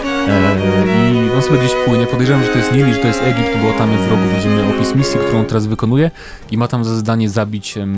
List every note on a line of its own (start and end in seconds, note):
0.00 0.29 A#3
0.00 0.55 C#4
0.00 0.29 C#5
0.00 0.29 F#5
0.29 0.55 G#3
0.29 0.57 B4
0.29 0.56 E5
0.55 1.10 F#3
0.55 2.20 F#4
0.55 1.13 A#4
0.55 0.84 D#5
0.86 1.12 E5
1.12 2.23 B3
1.12 2.21 B4
1.12 2.22 D#5
2.20 2.78 C4
2.20 2.75 D#4
2.20 3.31 G#4
2.20 2.78 F#5
2.78 3.04 C#4
2.78 4.42 C#4
2.78 3.85 F5
3.04 3.32 C4
3.32 3.59 A#3
3.32 4.42 A#4
3.59 3.86 G#3
3.85 4.42 F#3
3.85 4.95 D#5
4.42 4.97 G#3
4.42 4.97 C4
4.42 4.69 G#4
4.69 4.97 F#4
4.97 5.55 C#3
4.97 5.53 G#3
4.97 5.54 F4
4.97 5.52 C#5